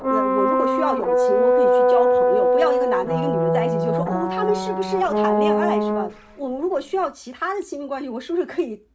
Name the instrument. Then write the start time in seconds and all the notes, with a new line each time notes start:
trombone
0.00 C4
1.04 B3
3.05 E3
4.08 F#3
5.08 G#3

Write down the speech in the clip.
那我如果需要友情，我可以去交朋友，不要一个男的、一个女的在一起就说哦，他们是不是要谈恋爱，是吧？我们如果需要其他的亲密关系，我是不是可以？